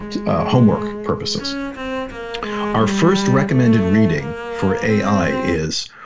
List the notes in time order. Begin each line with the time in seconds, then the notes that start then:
0.00 G#3
1.40 C#4
1.75 C4
2.10 A#3
2.42 G#3
2.79 G3
3.48 A3
4.18 A#3
4.88 C4